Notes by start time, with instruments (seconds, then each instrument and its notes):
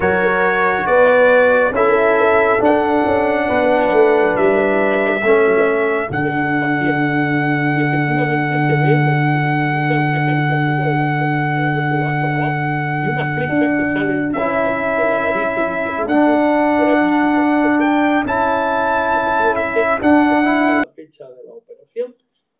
0.00 tuba F#3, trombone F#4, horn A#4, trumpet C#5
0.86 tuba B3, horn B4, trumpet D5
1.70 tuba C#4, trombone E4, horn A4, trumpet E5
2.59 trombone D4, tuba D4, trumpet F#5
3.05 tuba C#4
3.46 tuba B3, horn B4
3.92 tuba A3
4.36 tuba G3, trumpet E5
5.20 tuba A3, trombone C#4, horn A4
6.07 tuba D3, trombone D4, trumpet F#5
13.48 tuba D4
14.32 tuba C#4, trombone E4, trumpet E5
16.06 tuba D4, trombone D4, trumpet F#5
17.80 trumpet G5
18.25 tuba C#4, trombone E4, trumpet A5
19.55 trumpet E5
20.01 trombone D4, tuba D4, trumpet F#5
20.43 trombone E4